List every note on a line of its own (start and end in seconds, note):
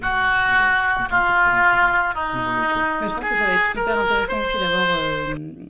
0.02 1.09 F#4
1.10 2.14 F4
2.14 3.21 D#4
3.21 3.75 G#4
3.75 4.28 A#4
4.28 5.35 C5